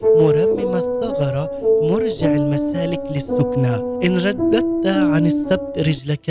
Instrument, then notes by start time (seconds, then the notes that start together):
tuba
0.01 A3
0.57 B3
1.07 C#4
1.61 A3
2.20 D4
2.73 C#4
3.28 B3
4.38 E4
4.92 D4
5.43 C#4